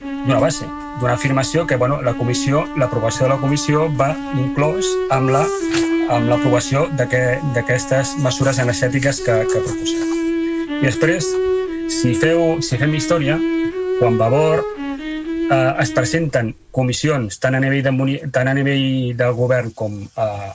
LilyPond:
\new Staff \with { instrumentName = "viola" } { \time 4/4 \tempo 4 = 118 cis'4 d'2. | cis'4 d'2. | cis'4 fis'4 g'4 e'4 | d'4 cis'2.~ |
cis'2 fis'4 e'4~ | e'4 d'8 e'8 fis'4 e'4~ | e'4 dis'4 e'4 fis'4 | gis'4 cis'8 dis'8 e'4 dis'4 | }